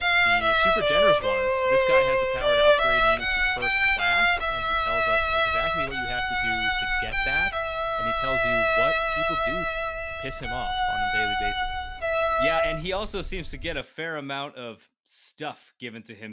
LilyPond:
\new Staff \with { instrumentName = "violin" } { \time 4/4 \tempo 4 = 150 f''4 e''4 d''4 c''4~ | c''2 d''4 e''4 | fis''4 g''4 f''4 e''4~ | e''2~ e''8. fis''4~ fis''16~ |
fis''4.~ fis''16 g''4 e''4~ e''16~ | e''1~ | e''2 fis''2~ | fis''2 e''2 | }